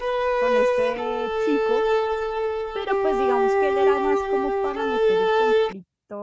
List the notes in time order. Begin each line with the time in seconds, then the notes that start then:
0.00 B4
0.97 A4
2.85 G4
4.74 A4